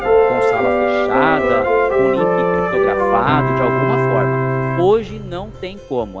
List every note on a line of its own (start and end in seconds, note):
0.00 0.58 A3
0.00 0.56 A4
0.00 0.54 C5
0.00 1.08 F5
0.56 1.12 B3
0.56 1.64 G4
0.56 1.11 D5
1.10 1.39 C4
1.10 1.24 C5
1.10 1.63 E5
1.24 1.37 D5
1.37 1.66 B3
1.37 2.72 C5
1.63 1.91 A3
1.63 1.89 F4
1.63 1.90 F5
1.89 2.16 G3
1.89 2.16 G4
1.89 2.17 E5
2.16 2.70 F3
2.16 2.70 A4
2.16 3.25 D5
2.72 3.26 G3
2.72 2.98 G4
2.72 3.26 B4
2.98 3.25 F4
3.25 4.88 C3
3.25 4.89 E4
3.25 4.88 G4
3.25 4.87 C5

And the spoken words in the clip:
com sala fechada, com link criptografado, de alguma forma. Hoje não tem como.